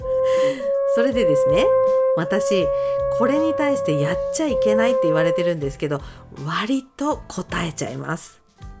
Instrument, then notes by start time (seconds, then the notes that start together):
horn
0.00 C5
0.57 C#5
1.12 C5
2.22 C#5
4.47 C5